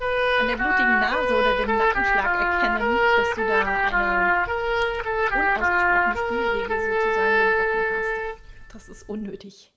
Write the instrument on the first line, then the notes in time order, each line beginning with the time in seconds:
oboe
0.00 B4
0.58 F#4
1.11 B4
1.67 A4
1.94 G4
2.23 F4
2.79 A#4
3.36 A4
3.65 G4
3.91 F4
4.47 A#4
5.04 A4
5.30 G4
5.59 F4
6.15 A#4
6.68 A4